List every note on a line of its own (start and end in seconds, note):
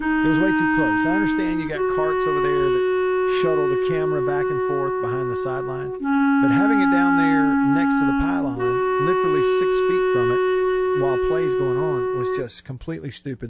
0.00 1.70 D#4
1.74 6.00 F#4
6.00 8.56 C#4
8.56 12.42 F#4